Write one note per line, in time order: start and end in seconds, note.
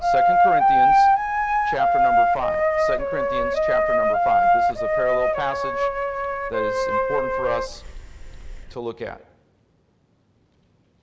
0.00 0.59 F5
0.59 1.16 G5
1.16 1.75 G#5
1.77 2.37 F5
2.38 2.98 D#5
2.98 3.54 C#5
3.54 4.13 D#5
4.13 4.73 F5
4.75 5.34 D#5
5.34 6.52 C#5
6.52 7.71 C5